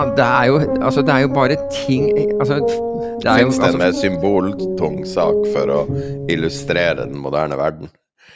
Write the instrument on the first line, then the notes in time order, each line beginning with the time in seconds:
tuba
0.00 C#4
0.66 C4
1.29 C#4
1.96 G#3
2.59 A#3
3.28 C4
3.93 C#4
4.57 F#3
5.20 G#3
5.88 C#3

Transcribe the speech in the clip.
er, jo, altså, det er jo bare ting altså, det Fins det en altså, symboltung sak for å illustrere den moderne verden?